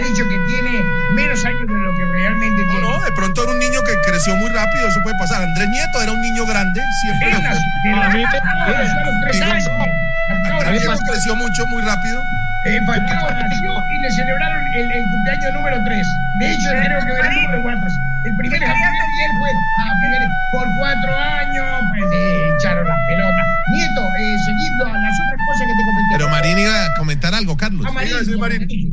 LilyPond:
\new Staff \with { instrumentName = "trumpet" } { \time 4/4 \tempo 4 = 71 b'2 cis''2 | d''4 e''4 fis''2 | g''2 fis''4 e''4~ | e''4 fis''2.~ |
fis''1~ | fis''2 a''4. g''8 | fis''2 d''4 e''4 | fis''4. g''8 a''4 e''4 | }